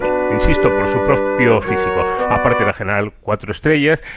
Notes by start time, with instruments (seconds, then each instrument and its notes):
0.00 tuba B3, trombone D4, horn F#4, trumpet B4
0.53 tuba G3, horn B4
1.60 tuba F#3, horn A#4, trumpet C#5
1.67 trombone F#4
2.16 tuba B3, horn B4, trumpet D5